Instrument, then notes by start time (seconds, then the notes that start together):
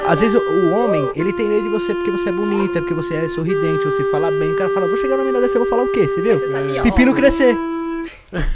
clarinet
0.00 G4
1.17 F4
3.45 G4
6.93 E4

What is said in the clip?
lá, Às vezes o- o homem, ele tem medo de você porque você é bonita, porque você é sorridente, você fala bem. O cara fala, vou chegar no menino desse, eu vou falar o quê? Você viu? Mas você sabia, ó, Pepino crescer.